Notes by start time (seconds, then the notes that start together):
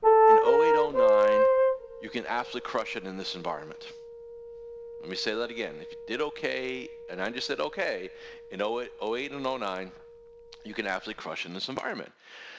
0.02 A4
0.44 A#4
0.93 C5
1.80 A#4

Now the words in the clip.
in 0809 you can absolutely crush it in this environment. Let me say that again. If you did okay, and I just said okay, in 08, 08 and 09, you can absolutely crush in this environment.